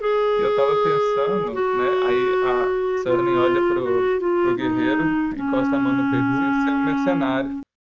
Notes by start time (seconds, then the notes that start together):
0.00 G#4
1.53 F#4
3.06 F4
3.81 F#4
4.19 F4
4.57 D#4
5.35 C#4